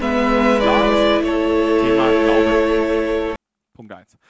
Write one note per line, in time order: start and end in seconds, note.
0.00 1.20 G#3
0.00 0.61 B3
0.00 1.22 B4
0.00 0.60 E5
0.60 3.36 E4
0.60 1.21 D5
1.20 3.34 A3
1.20 3.36 A4
1.20 3.36 C#5